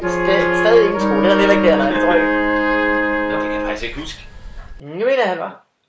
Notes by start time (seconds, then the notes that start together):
0.00 F3 F4 G#4 C#5
0.92 G3 D#4 A#4
1.89 G#3 G#4 C5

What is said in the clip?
Sta- stadig ingen sko, det havde han heller ikke der, nej, det tror jeg ikke. Nå. Det kan jeg faktisk ikke huske. Mm, Jeg mener, han var.